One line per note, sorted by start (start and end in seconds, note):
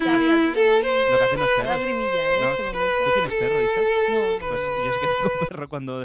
0.00 0.55 E4
0.55 0.82 A4
0.82 1.36 C5
1.36 1.63 B4
1.64 2.72 C5
2.72 3.28 B4
3.29 4.39 A4
4.40 5.49 B4